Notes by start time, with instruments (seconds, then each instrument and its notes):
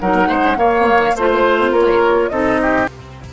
0.00 bassoon F#3, clarinet D#4, oboe A#4, flute F#5
0.28 bassoon G#3, oboe C5
0.56 clarinet A#3, bassoon A#3, oboe C#5, flute F5
1.15 bassoon A3, clarinet F4, oboe C5, flute C5
1.71 bassoon A#3, oboe A#4, flute C#5
2.28 bassoon C4, clarinet D#4, oboe A4, flute D#5
2.61 oboe G4